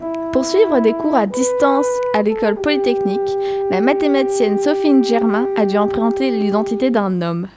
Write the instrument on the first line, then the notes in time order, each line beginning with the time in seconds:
horn
0.00 E4
1.30 B4
2.28 A4
2.56 G4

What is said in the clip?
Pour suivre des cours à distance à l'école polytechnique, la mathématicienne Sophie Germain a dû emprunter l'identité d'un homme.